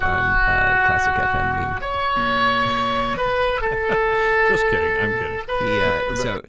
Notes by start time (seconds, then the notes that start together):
0.00 F#4
1.81 C#5
3.17 B4
3.61 A4
5.48 B4